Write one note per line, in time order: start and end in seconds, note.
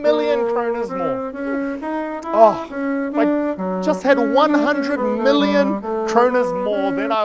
0.04 0.88 A#3
0.88 1.32 C4
1.32 1.77 C#4
1.81 2.22 D#4
2.22 2.67 E4
2.70 3.12 C#4
3.12 3.56 D4
3.57 4.02 F#3
4.04 4.46 C#4
4.46 4.69 D4
4.71 4.94 C#4
4.95 5.17 B3
5.17 5.37 A3
5.37 5.81 G3
5.81 6.26 A3
6.28 6.70 B3
6.70 7.14 C#4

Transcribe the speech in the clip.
million kronas more, oh, if I just had 100 million kronas more, then I